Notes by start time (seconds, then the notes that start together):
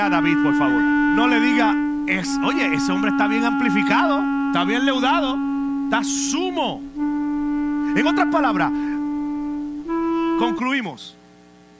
0.00 D4
2.20 C#4
6.92 D4
9.85 E4